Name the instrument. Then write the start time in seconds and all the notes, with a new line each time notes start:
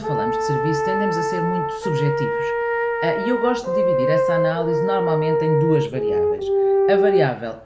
horn
0.01 A4
1.81 A#4
3.64 C5
4.55 A#4
5.91 G#4
6.37 G4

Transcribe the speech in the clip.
falamos de serviço, tendemos a ser muito subjetivos. Ah, e eu gosto de dividir essa análise normalmente em duas variáveis. A variável